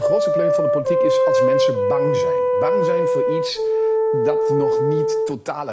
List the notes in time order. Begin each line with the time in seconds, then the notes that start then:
0.00 D5
0.85 C5
1.73 B4
3.55 A4